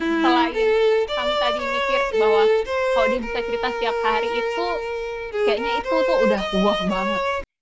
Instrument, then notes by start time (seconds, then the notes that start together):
violin
0.00 E4
0.54 A4
1.08 D5
1.59 C#5
2.11 A4
2.65 C5
3.22 A#4
5.31 G#4
5.57 A#4
5.84 C5
6.37 D#5
6.89 C#5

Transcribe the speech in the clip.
Selain kamu tadi mikir bahwa kalau dia bisa cerita setiap hari itu kayaknya itu tuh udah wah banget.